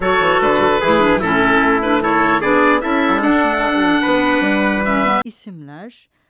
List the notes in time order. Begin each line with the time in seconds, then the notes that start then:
0.00 F#3 F#4 A4 C#5
0.19 E3
0.41 D3 B4
0.81 E3 E4 G#4
0.98 D4
1.20 A2 C#4 E4 A4
1.60 A3
1.82 D4 B4
2.01 E4 A4 C#5
2.40 B3 D4 G#4 D5
2.80 C#4 E4 A4 E5
3.20 D4 F#5
4.01 B3 B4
4.40 G3
4.84 C#4 E5
5.04 B3